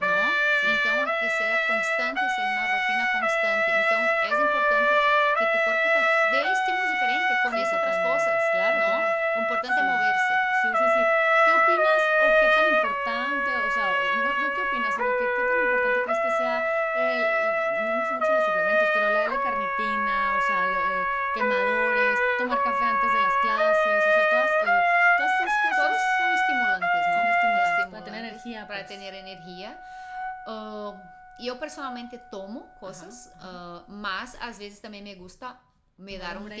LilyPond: \new Staff \with { instrumentName = "trumpet" } { \time 4/4 \tempo 4 = 56 d''4 e''4 fis''4 e''4 | d''4 e''4 fis''4 e''4~ | e''4 fis''4 e''4 dis''4 | cis''2 b'4 e''4~ |
e''4 dis''4 cis''2 | b'4 cis''4 dis''4 f''8 fis''16 gis''16 | fis''4 f''4 fis''2~ | fis''1 | }